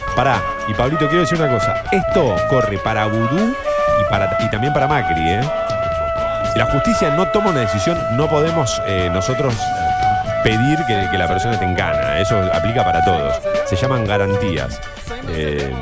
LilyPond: \new Staff \with { instrumentName = "flute" } { \time 4/4 \tempo 4 = 132 cis''2 dis''4 e''4 | fis''8 e''8 dis''4 cis''2 | d''4 e''4 fis''2 | e''1~ |
e''1~ | e''4 fis''4. e''8 fis''4~ | fis''2 e''2 | fis''4 e''8 d''8 cis''4 b'4 | }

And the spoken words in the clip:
Pará, y Pablito, quiero decir una cosa, esto corre para Vudú y, para, y también para Macri, ¿eh? Si la justicia no toma una decisión, no podemos eh, nosotros pedir que, que la persona esté en gana, eso aplica para todos, se llaman garantías. Eh,